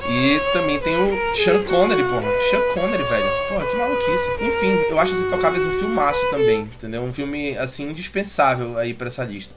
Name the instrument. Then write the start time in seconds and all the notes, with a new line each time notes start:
violin
0.00 C#5
0.81 B4
1.11 A#4
1.37 G#4
1.67 F#4
2.22 B4
2.76 C#5
3.59 B4
4.37 A#4
4.98 F#4
6.08 B4
6.36 A4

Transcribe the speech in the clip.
E também tem o Sean Connery, porra. Sean Connery, velho. Porra, que maluquice. Enfim, eu acho Os Intocáveis um filmaço também, entendeu? Um filme, assim, indispensável aí pra essa lista.